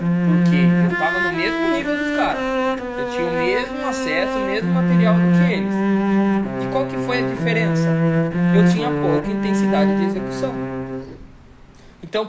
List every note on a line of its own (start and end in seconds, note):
0.00 0.90 F3
0.90 1.33 F4
1.33 1.79 E4
1.83 2.30 D4
2.32 2.78 C4
2.78 3.66 B3
3.66 4.58 C4
4.61 5.52 F3
5.52 6.44 G3
6.44 7.36 C3
7.38 8.31 E3
8.33 8.77 F3
8.77 9.22 D3
9.22 10.14 G3
10.14 11.06 C3